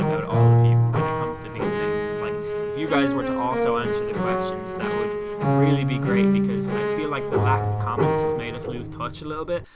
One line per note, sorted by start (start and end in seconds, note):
0.00 0.31 D#3
0.31 0.95 A#2
0.96 1.60 D#3
1.62 2.88 G#3
2.88 3.20 C#4
3.20 3.50 C4
3.50 3.82 A#3
3.83 4.15 G#3
4.17 4.80 F#3
4.81 5.42 G#3
5.42 6.05 C#3
6.05 6.69 G3
6.70 7.34 G#3
7.35 7.99 G#2
8.00 8.64 D#3